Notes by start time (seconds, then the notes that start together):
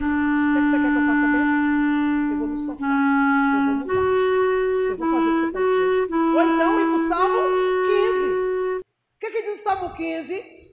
0.00 D4
2.78 C#4
3.85 F#4
4.97 E4
5.52 F#4
6.08 E4
7.15 F#4